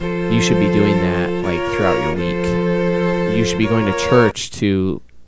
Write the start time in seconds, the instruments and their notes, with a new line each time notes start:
0.00 cello F3, viola F4, violin A4 C5
1.42 cello A#3, violin A#4 C#5
2.16 cello F3, violin A4 C5
3.61 cello A#3, violin A#4 C#5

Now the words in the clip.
You should be doing that like throughout your week. You should be going to church to